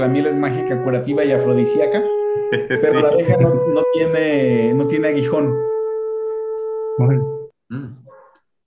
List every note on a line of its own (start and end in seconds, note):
0.00 1.06 F#4
1.09 2.69 G#4
2.71 3.21 A4
3.21 4.29 B4
4.30 7.50 A4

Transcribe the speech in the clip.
la miel es mágica, curativa y afrodisíaca, pero la abeja no, no, tiene, no tiene aguijón. Bueno. Mm.